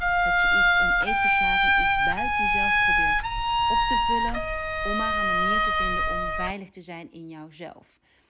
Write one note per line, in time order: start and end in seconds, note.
0.00 1.06 F5
1.06 2.15 G5
2.16 3.23 G#5
3.23 4.32 A#5
4.33 6.51 D#5